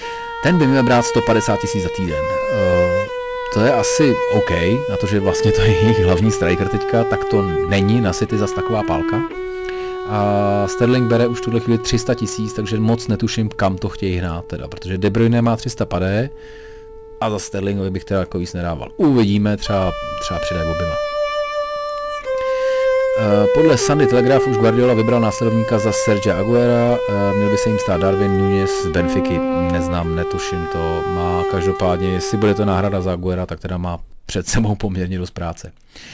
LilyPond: \new Staff \with { instrumentName = "violin" } { \time 4/4 \tempo 4 = 58 ais'2 c''4 b'4~ | b'4 a'4 g'2 | fis'8 e'8 fis'2.~ | fis'4 a'2.~ |
a'2. d''4~ | d''4. c''4 b'8 g'4 | c''2 b'4 g'4 | c'4 g'2. | }